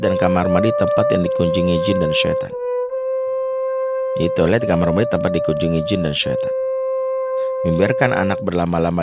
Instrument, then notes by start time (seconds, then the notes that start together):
horn
0.00 C5
0.41 D5
1.23 C5
2.49 B4
2.89 C5
4.58 D5
6.22 C5